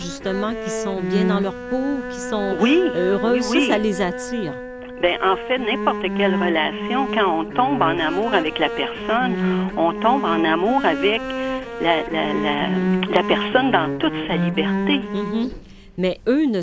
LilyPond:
\new Staff \with { instrumentName = "cello" } { \time 4/4 \tempo 4 = 124 cis'8 b8 a4 fis4 b4~ | b1~ | b2~ b8 ais4 gis8~ | gis8 g4 gis2 cis8~ |
cis8 cis'8 c'8 ais4 gis8 fis4 | gis2 cis'4 c'4 | ais4 gis4 fis4 gis4 | cis4 dis8 f8 g4 gis4 | }